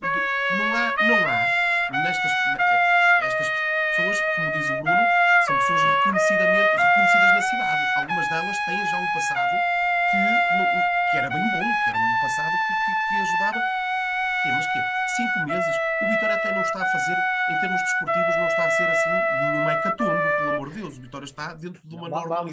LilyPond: \new Staff \with { instrumentName = "trumpet" } { \time 4/4 \tempo 4 = 93 cis''4. dis''8 f''4 fis''4 | f''4 dis''2~ dis''8 f''8~ | f''8 cis''4 dis''4 f''4 fis''8~ | fis''8 gis''2 f''4.~ |
f''4. fis''8 gis''8 a''4.~ | a''4 fis''2. | e''2 fis''2 | e''2. d''4 | }